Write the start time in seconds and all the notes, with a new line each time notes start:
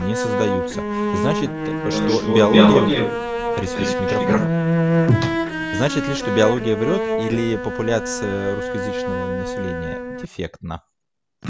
0.00 B3
0.73 G#3
1.45 D#3
2.19 G#3
2.92 A#3
3.64 B3
4.38 E3
5.11 E4
5.49 D#4
5.86 C#4
6.20 B3
6.59 A3
7.34 B3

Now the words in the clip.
не создаются. Значит, э, что, что биология... Присвись микрофон. Значит ли, что биология врет или популяция русскоязычного населения дефектна?